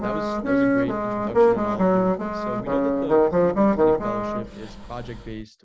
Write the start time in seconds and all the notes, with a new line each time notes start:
0.00 G#3
0.43 C#4
0.87 G#3
1.34 A#3
1.55 G#3
1.78 F#3
2.18 G#3
2.65 C#3
3.08 D#3
3.31 F3
3.55 G3
3.76 D#3
3.99 G#3